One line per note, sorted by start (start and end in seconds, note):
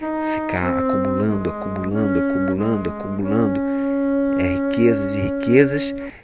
0.00 0.60 D#4
0.60 1.25 C4
1.27 1.91 G#3
1.91 2.56 C#4
2.57 3.21 G#3
3.21 6.10 C#4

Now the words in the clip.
ficar acumulando, acumulando, acumulando, acumulando é, riquezas e riquezas.